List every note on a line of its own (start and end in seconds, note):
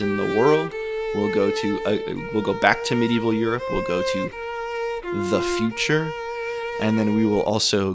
0.00 0.69 G4
0.71 2.14 A4
2.16 3.57 A#4
3.57 4.29 C5
4.31 5.03 A#4
5.03 5.69 F4
5.69 7.48 A#4